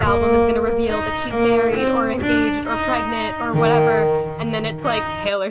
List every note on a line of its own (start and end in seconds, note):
0.03 0.89 A#3
0.89 1.30 D#4
1.30 1.74 A#3
1.75 2.19 C4
2.22 2.65 D4
2.65 3.53 D#4
3.53 4.84 D#3
4.84 5.28 D#4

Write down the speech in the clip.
album is going to reveal that she's married or engaged or pregnant or whatever. And then it's like Taylor